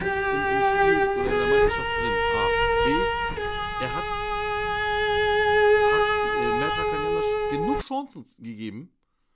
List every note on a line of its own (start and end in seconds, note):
0.00 1.27 G4
1.28 1.68 G#4
1.68 3.37 A#4
3.37 7.81 G#4